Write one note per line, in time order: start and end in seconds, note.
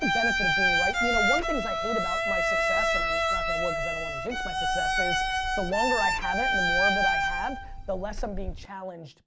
0.00 0.93 G5
0.93 1.41 F5
1.42 4.28 E5
4.31 5.72 F#5
5.72 6.19 A5
6.21 7.64 G5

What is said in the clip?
the benefit of being right. You know, one of the things I hate about my success, and I'm not gonna wood because I don't want to jinx my success, is the longer I have it and the more of it I have, the less I'm being challenged